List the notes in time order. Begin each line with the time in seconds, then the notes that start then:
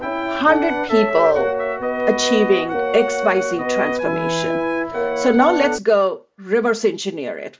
0.00 C#4 E4 G5
0.46 D4 A4 F#5
0.67 B4
0.88 A3 A4 C#5 E5
1.14 G4
1.35 A#3 F#4 F#5
1.58 E5
1.78 B3 B4 D#5
2.68 A#3 C#5 F#5
3.57 B3 B4 D#5
3.98 E3 G#5
4.05 E4
4.43 E4
4.91 A#3 C#5 F#5
5.34 B3 D4 B4
5.59 A4